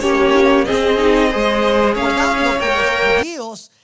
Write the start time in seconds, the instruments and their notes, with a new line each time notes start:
0.00 cello A#3, viola C#4, violin G4 C#5
0.64 viola C4, violin G#4 D#5
0.70 cello C4
0.97 viola D#4
1.30 cello G#3, viola G#4, violin C5
1.94 cello C#4, violin C#5 F5
2.59 cello A#3, viola A#4, violin G5